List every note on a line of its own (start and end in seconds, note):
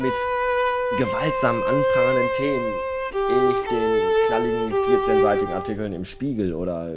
0.00 1.03 B4
1.03 3.12 C5
3.12 3.64 G4
3.66 4.70 A4
4.70 5.74 G4